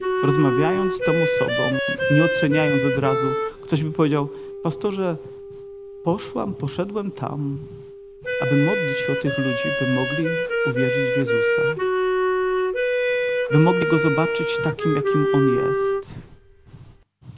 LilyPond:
\new Staff \with { instrumentName = "clarinet" } { \time 4/4 \tempo 4 = 120 fis'2 b'4 d''8 cis''8 | c''4 b'4 a'4 g'4~ | g'1~ | g'1~ |
g'8 b'2 cis''4.~ | cis''8 b'8 ais'8 b'4 ais'4 fis'8~ | fis'4. b'4. ais'4~ | ais'4. gis'8 g'2 | }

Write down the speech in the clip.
rozmawiając z tą osobą, nie oceniając od razu, ktoś by powiedział: Pastorze, poszłam, poszedłem tam, aby modlić się o tych ludzi, by mogli uwierzyć w Jezusa, by mogli Go zobaczyć takim, jakim On jest.